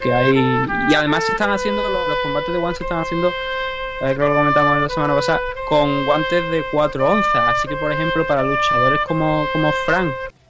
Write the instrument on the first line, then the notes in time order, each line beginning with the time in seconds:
oboe
0.00 C5
0.35 A4
0.67 G4
1.06 A4
1.40 B4
2.80 C5
4.20 D5
4.88 B4
5.55 C5
6.98 D5
7.66 C5
8.37 D5
9.07 C5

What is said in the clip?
Que hay. Y además se están haciendo. Los, los combates de One se están haciendo. Eh, creo que lo comentamos en la semana pasada con guantes de 4 onzas. Así que, por ejemplo, para luchadores como, como Frank,